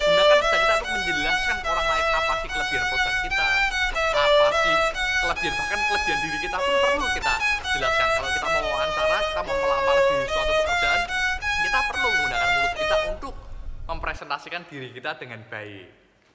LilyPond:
\new Staff \with { instrumentName = "violin" } { \time 4/4 \tempo 4 = 146 d''4 e''4 fis''2 | e''2 fis''2 | g''4 fis''8 e''8 d''4 e''4 | fis''4 gis''2. |
cis''4 fis''8 a''8 gis''8 fis''8 e''4 | fis''8 e''8 dis''2 cis''4~ | cis''4 dis''4 f''4 fis''8. gis''16~ | gis''4 fis''4 f''4 dis''4 | }